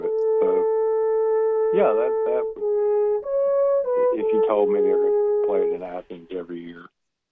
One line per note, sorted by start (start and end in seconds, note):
0.00 2.57 A4
2.57 3.22 G#4
3.22 3.84 C#5
3.84 4.16 B4
4.18 4.51 A4
4.51 5.80 G#4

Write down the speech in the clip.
it. So, yeah, that that would. If you told me they're going to play it in Athens every year,